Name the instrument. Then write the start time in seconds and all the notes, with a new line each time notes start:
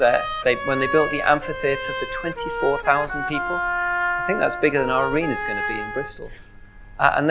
oboe
0.00 D#5
0.45 C#5
1.41 C5
2.36 A#4
2.83 G#4
3.08 F#4
3.31 F4
4.75 A#4
5.20 G#4